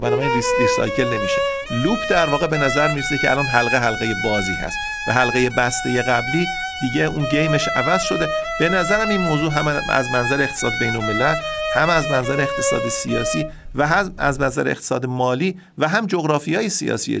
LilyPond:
\new Staff \with { instrumentName = "violin" } { \time 4/4 \tempo 4 = 142 gis'8 ais'8 b'4 cis''2 | dis''2 e''4 fis''4 | gis''4 fis''2 gis''4~ | gis''4 fis''2.~ |
fis''4 dis''4 e''4 dis''4 | e''2~ e''8 fis''8 gis''4~ | gis''4 fis''4 e''4 dis''4 | e''8 dis''8 cis''2 dis''4 | }